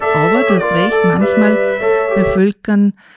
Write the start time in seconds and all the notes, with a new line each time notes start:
0.00 A3 A4 D5 E5
0.31 C#5
0.46 G4
0.57 A#3 F4 D5
0.88 A3 A4
1.19 G3 B4 E5
1.78 A3 A4 C#5
2.09 G4